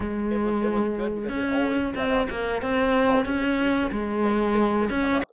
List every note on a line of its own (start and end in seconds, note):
0.00 1.28 G#3
1.28 1.94 C#4
1.95 2.27 C4
2.30 2.61 A#3
2.61 3.25 C4
3.25 3.90 C#4
3.91 4.89 G#3
4.89 5.22 C#4